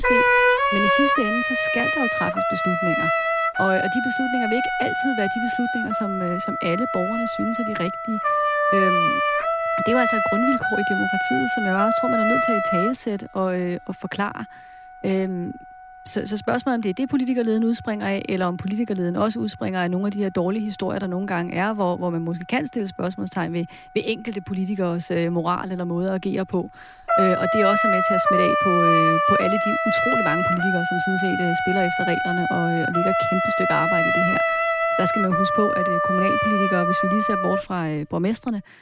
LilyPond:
\new Staff \with { instrumentName = "trumpet" } { \time 4/4 \tempo 4 = 51 b'8 cis''8 dis''4 e''4 fis''4~ | fis''4 e''2 d''4 | e''4 fis''4 e''4 fis''4~ | fis''1~ |
fis''1~ | fis''2. e''4 | d''4 e''4 fis''2 | e''2 d''2 | }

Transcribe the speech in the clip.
set. Men i sidste ende, så skal der jo træffes beslutninger. Og, og de beslutninger vil ikke altid være de beslutninger, som, øh, som alle borgerne synes er de rigtige. Øhm, det er jo altså et grundvilkår i demokratiet, som jeg også tror, man er nødt til at i talesætte og, øh, og forklare. Øhm, så, så spørgsmålet om det er det, politikerleden udspringer af, eller om politikerleden også udspringer af nogle af de her dårlige historier, der nogle gange er, hvor, hvor man måske kan stille spørgsmålstegn ved, ved enkelte politikers øh, moral eller måde at agere på. Øh, og det er også med til at smitte af på, øh, på alle de utrolig mange politikere, som sådan set øh, spiller efter reglerne og, øh, og ligger et kæmpe stykke arbejde i det her. Der skal man jo huske på, at øh, kommunalpolitikere, hvis vi lige ser bort fra borgmesterne, borgmestrene,